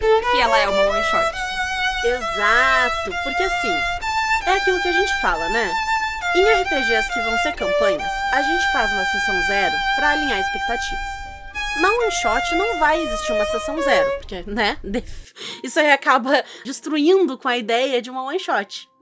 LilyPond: \new Staff \with { instrumentName = "violin" } { \time 4/4 \tempo 4 = 135 a'8 b'8 cis''8 d''8 e''4 fis''4~ | fis''4 e''2 f''4~ | f''4 a''4 g''2 | a''2 f''4 g''4 |
f''4 d''4 g''2~ | g''1~ | g''2 gis''4 f''4~ | f''4 dis''2 cis''4 | }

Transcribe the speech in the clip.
que ela é uma One Shot. Exato. Porque assim, é aquilo que a gente fala, né? Em RPGs que vão ser campanhas, a gente faz uma sessão zero pra alinhar expectativas. Na one shot não vai existir uma sessão zero, porque, né? Isso aí acaba destruindo com a ideia de uma one shot.